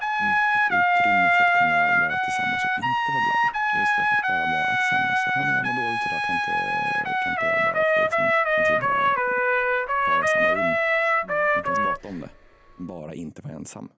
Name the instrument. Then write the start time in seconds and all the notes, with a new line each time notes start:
trumpet
0.00 G#5
0.70 F5
2.09 F#5
2.81 A#5
3.53 G#5
4.23 F#5
5.63 G#5
7.05 F#5
7.37 E5
7.74 D#5
8.11 E5
8.44 D#5
8.80 C#5
9.16 B4
9.87 C#5
10.22 D#5
10.55 E5
11.28 D5
11.64 C#5